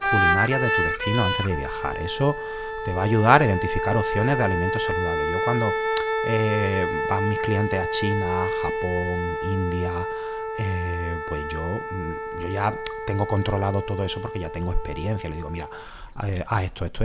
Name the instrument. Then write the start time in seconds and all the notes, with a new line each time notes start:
oboe
0.00 G4
0.49 A4
0.98 B4
1.49 A4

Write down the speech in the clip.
culinarias de tu destino antes de viajar. Eso te va a ayudar a identificar opciones de alimentos saludables. Yo cuando eh, van mis clientes a China, Japón, India, eh, pues yo, mm, yo ya tengo controlado todo eso porque ya tengo experiencia. Le digo, mira, eh, a esto, esto,